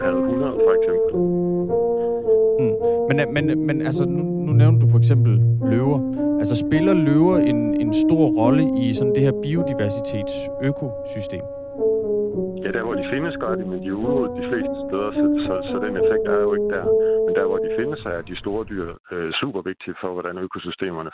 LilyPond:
\new Staff \with { instrumentName = "tuba" } { \time 4/4 \tempo 4 = 107 c'4 a4 f4 ais4 | a4 ais4 dis4 f4 | ais,2 c'4 d'4 | dis'4 d'4 dis'4 c'4 |
gis4 cis'2.~ | cis'4 a8 gis8 fis4 cis'4 | fis4 b4 cis'4 d'8 cis'8 | b8 a8 gis4 a2 | }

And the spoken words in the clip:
havde 100 for eksempel. Mm. Men, men, men altså, nu, nu nævnte du for eksempel løver. Altså, spiller løver en, en stor rolle i sådan det her biodiversitetsøkosystem? Ja, der hvor de findes, gør de, men de er udryddet de fleste steder, så, så, så den effekt er jo ikke der. Men der hvor de findes, er de store dyr øh, super vigtige for, hvordan økosystemerne